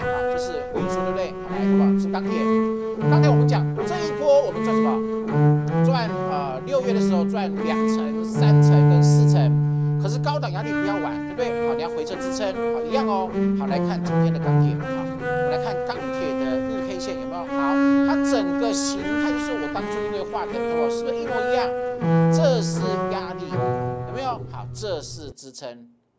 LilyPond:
\new Staff \with { instrumentName = "double bass" } { \time 4/4 \tempo 4 = 79 b4 fis4 g4 a4 | d4 gis4 a4 d8 e8 | fis4 g4 a4 d4~ | d2 d'4 ais4 |
c'8 ais8 a8 g8 f8 e8 d8 c'8 | b4 c'2 cis'4~ | cis'4 d'4 gis4 ais4 | b4 e4 fis4 b,4 | }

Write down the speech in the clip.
好，这是运输，对不对？好，来，好不？是钢铁。钢铁，我们讲这一波，我们赚什么？赚呃，六月的时候赚两成、三成跟四成。可是高档压力不要玩，对不对？好，你要回撤支撑，好，一样哦。好，来看今天的钢铁。好，我们来看钢铁的日 K 线有没有？好，它整个形态就是我当初跟各位画的，好不好？是不是一模一样？这是压力，有没有？好，这是支撑。